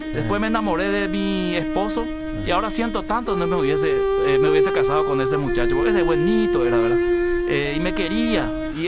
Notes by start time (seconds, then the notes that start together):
0.00 D#4
3.25 G4
5.44 F4
7.64 D#4